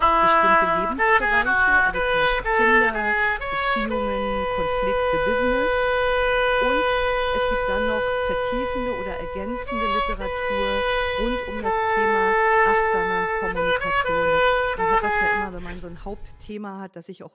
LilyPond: \new Staff \with { instrumentName = "oboe" } { \time 4/4 \tempo 4 = 124 e'2 a'8 gis'8 fis'4 | b'4 a'4 gis'4 cis''4 | b'1~ | b'1~ |
b'1 | cis''4 b'2. | a'1 | b'8 cis''8 b'4. a'8 gis'4 | }